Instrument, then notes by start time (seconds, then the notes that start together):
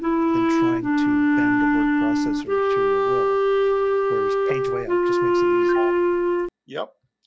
clarinet
0.00 E4
0.81 D4
2.46 G4
4.86 F4